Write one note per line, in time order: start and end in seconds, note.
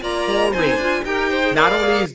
0.00 0.52 A#3
0.00 0.51 F4
0.00 0.50 D5
0.00 0.53 A#5
0.50 0.76 C4
0.50 0.78 D#4
0.50 1.01 C5
0.50 1.04 G#5
0.76 1.02 D4
0.76 1.04 F4
1.04 1.54 D#4
1.04 1.41 G4
1.04 1.30 A#4
1.04 1.55 G5
1.30 1.55 C5
1.41 1.54 G#4
1.54 2.06 A#3
1.54 1.79 A#4
1.54 2.06 D5
1.54 2.06 F5
1.79 2.05 G#4